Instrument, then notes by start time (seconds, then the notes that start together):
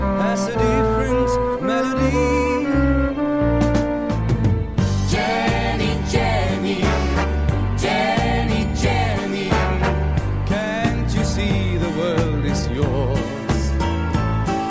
bassoon
0.00 G3
0.53 A3
1.06 B3
1.60 C4
2.11 B3
2.61 C#4
3.15 D4
4.17 D3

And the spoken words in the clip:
has a different melody. Jenny, Jenny, Jenny, Jenny. Can't you see the world is yours?